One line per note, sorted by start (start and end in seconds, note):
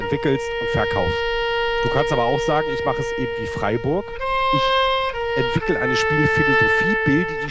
0.00 4.19 A#4
4.19 5.13 C5
5.13 5.60 A#4
5.60 7.47 A4